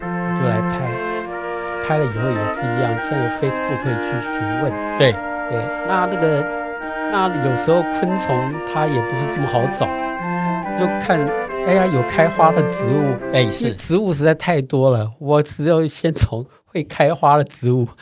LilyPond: <<
  \new Staff \with { instrumentName = "flute" } { \time 4/4 \tempo 4 = 141 c''2. d''4~ | d''4 dis''4 f''4 g''4 | gis''2 g''4 gis''4 | f''1 |
g''4 f''4 g''4 a''4 | ais''2 g''2 | a''4 g''4 f''4 e''4 | f''8 e''8 d''2 c''4 | }
  \new Staff \with { instrumentName = "trumpet" } { \time 4/4 a'2 c''4 ais'4~ | ais'4. a'8 ais'2 | c''4 ais'2 c''4 | ais'1~ |
ais'2. c''4 | d''2. c''4~ | c''4 b'4 c''8 d''8 c''4~ | c''2~ c''8 b'8 g'4 | }
  \new Staff \with { instrumentName = "horn" } { \time 4/4 f'1~ | f'4 dis'4 f'4 dis'4~ | dis'4 f'4 dis'2 | d'1 |
dis'4 f'4 dis'2 | f'2. e'4 | f'8 e'8 d'4 a'4 g'4 | f'8 g'8 a'4 g'8. f'16 e'4 | }
  \new Staff \with { instrumentName = "cello" } { \time 4/4 f2 a4 ais4~ | ais4 c'4 d'4 dis'4 | c'4 d'4 dis'4 gis4 | ais1 |
dis'4 d'4 dis'4 c'4 | ais4. a8 ais8 g8 c'4 | f4 g4 a8 b8 c'8 b8 | a8 g8 f4 g4 c4 | }
>>